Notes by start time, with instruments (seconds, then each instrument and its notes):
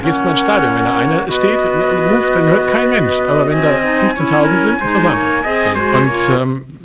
0.00 cello A#3, clarinet C#4, trumpet C#5, flute F#5
1.24 cello B3, clarinet F#4, trumpet B4, flute D#5
3.49 cello C4, trumpet D#5, flute G#5
3.82 clarinet D#4
4.14 cello C#4, clarinet E4, trumpet C#5
4.44 trumpet A#4
4.80 cello G#3, clarinet D#4, trumpet C5
5.10 cello A#3, trumpet C#5
5.43 cello C4, clarinet G#4, trumpet D#5
5.74 cello G#3, clarinet F#4, trumpet C5
6.05 cello A#3, clarinet F4, trumpet C#5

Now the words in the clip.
Gehst mal ins Stadion, wenn da einer steht und, und ruft, dann hört kein Mensch. Aber wenn da 15.000 sind, ist was anderes. So und ähm,